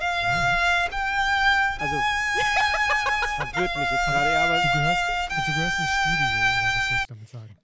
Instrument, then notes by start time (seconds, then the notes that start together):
violin
0.00 F5
0.91 G5
1.78 G#5
3.53 F5
5.29 G5